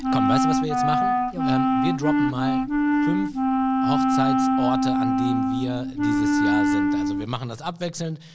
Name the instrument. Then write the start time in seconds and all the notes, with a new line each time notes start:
clarinet
0.00 C4
0.65 B3
1.35 C4
1.98 D4
2.33 C4
2.66 D4
3.31 C4
5.94 D4